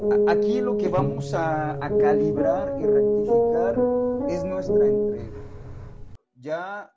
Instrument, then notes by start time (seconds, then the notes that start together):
tuba
0.00 G#3
0.96 C#3
1.89 G#3
2.36 C#4
2.81 G#3
3.27 A#3
3.75 B3
4.19 C#4
4.67 G#3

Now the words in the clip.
Aquí lo que vamos a, a calibrar y rectificar es nuestra entrega. Ya